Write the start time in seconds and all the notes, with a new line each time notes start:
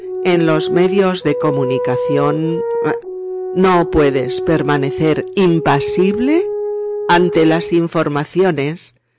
0.00 F#4
1.20 B4
2.40 A#4
3.02 F#4
5.44 G#4